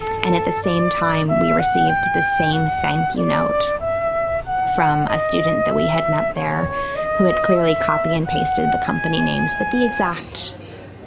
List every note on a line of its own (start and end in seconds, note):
0.00 0.63 A4
0.63 1.26 D5
1.28 1.58 E5
1.58 1.88 F#5
1.88 2.51 G5
2.51 3.15 F#5
3.16 3.79 D5
3.79 4.42 E5
4.44 5.07 F#5
5.07 5.70 D#5
5.70 6.33 E5
6.35 6.95 C#5
6.95 7.55 D#5
7.55 8.18 E5
8.24 8.84 F#5
8.84 10.11 G#5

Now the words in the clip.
And at the same time, we received the same thank you note from a student that we had met there who had clearly copy and pasted the company names, but the exact